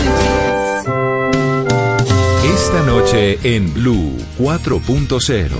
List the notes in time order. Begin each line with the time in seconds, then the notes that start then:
0.00 G3 D4 B4 G5
0.82 C3 C4 G4 E5
1.26 C4
1.63 B3 D4 F5
2.07 C4 E5
2.45 F#3 A4 D5
2.85 G3 B3 G4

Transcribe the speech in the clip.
Esta noche en Blue 4.0.